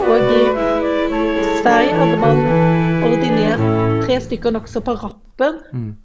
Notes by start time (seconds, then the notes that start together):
0.00 B3 F#4 B4 D5
0.29 A3
0.54 G#3 E4 E5
0.81 D5
1.09 A3 A4 C#5
1.38 G#3
1.64 F#3 D4 D5
1.91 E3 E4 C#5
2.17 D3 F#4 B4
2.46 E3 E4
2.97 G#4
3.28 D4
3.55 A2 C#4 E4 A4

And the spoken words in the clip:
Og i Sverige hadde man ordinert tre stykker nokså på rappen Mm.